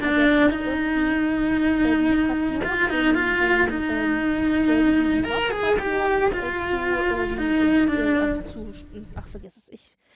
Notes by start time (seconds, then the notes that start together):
0.00 D4
0.50 D#4
2.63 F4
2.89 D#4
3.14 F4
3.69 D#4
5.24 A#4
5.50 G#4
5.78 G4
6.32 F4
7.38 D#4
7.87 D4